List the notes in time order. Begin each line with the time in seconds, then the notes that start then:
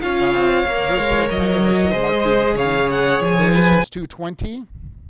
0.00 C#4 F4 C#5 F5
0.32 C4
0.66 A#3 A#4
0.98 G#3
1.30 F#3 D#5
1.90 G#3 G#4 C5
2.55 C#3 C#5 F5
2.90 F#5
3.20 F3 G#5
3.53 B4